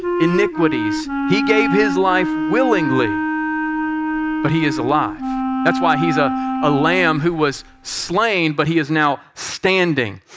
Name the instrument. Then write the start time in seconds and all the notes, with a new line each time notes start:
clarinet
0.00 F4
0.50 D#4
1.03 C#4
2.04 D#4
5.17 C4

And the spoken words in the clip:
iniquities. He gave his life willingly, but he is alive. That's why he's a, a lamb who was slain, but he is now standing.